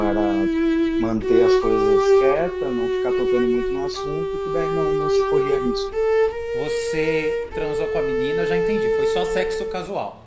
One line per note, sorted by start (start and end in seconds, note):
0.00 1.18 E4
1.22 1.61 F#4
1.61 2.36 G4
2.36 3.94 F#4
3.94 5.92 G4
5.92 6.31 A4
6.31 7.49 A#4
7.51 9.87 A4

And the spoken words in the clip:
Era manter as coisas quietas, não ficar tocando muito no assunto, que daí não, não se corria risco. Você transou com a menina, já entendi, foi só sexo casual.